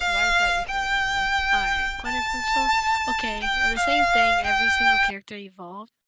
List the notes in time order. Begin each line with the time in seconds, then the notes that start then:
0.00 F5
0.68 G5
2.04 A5
3.41 G5
3.76 F5
4.43 G5